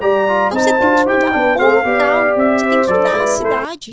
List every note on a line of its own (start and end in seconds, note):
0.00 0.51 G3
0.00 0.27 G4
0.00 0.53 D5
0.00 0.52 A#5
0.27 0.53 F4
0.51 0.77 C4
0.51 0.79 D#4
0.51 1.32 C5
0.51 1.06 A5
0.79 1.05 D4
0.79 1.06 F4
1.05 1.31 D#4
1.05 1.31 G4
1.05 1.58 G5
1.31 1.59 B3
1.31 1.57 D4
1.31 1.58 B4
1.57 1.84 A3
1.57 1.83 C4
1.57 1.84 C5
1.57 2.36 F5
1.84 2.35 B3
1.84 2.88 G4
1.84 2.63 D5
2.35 2.87 C4
2.35 2.86 E5
2.63 3.14 C5
2.86 3.12 F#3
2.86 3.12 A4
2.86 3.39 D5
3.12 3.38 G#3
3.12 3.64 E4
3.12 3.39 B4
3.39 3.65 A3
3.39 3.65 A4
3.39 3.65 C5